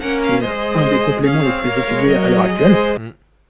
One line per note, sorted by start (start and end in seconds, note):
0.00 0.43 A#3
0.00 0.41 C#4
0.00 0.39 A#4
0.00 0.20 F#5
0.23 0.40 F5
0.39 1.24 G#3
0.39 1.63 G#4
0.39 1.21 C5
0.39 1.22 D#5
1.22 1.43 C#4
1.22 2.55 C#5
1.22 2.06 F5
1.43 1.64 C4
1.65 1.87 A#3
1.65 2.45 A#4
1.87 2.07 G#3
2.07 2.56 F#3
2.07 2.97 D#5
2.45 2.96 G#4
2.56 2.97 G#3
2.56 2.97 C5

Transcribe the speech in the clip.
qui est un des compléments les plus étudiés à l'heure actuelle. Mm.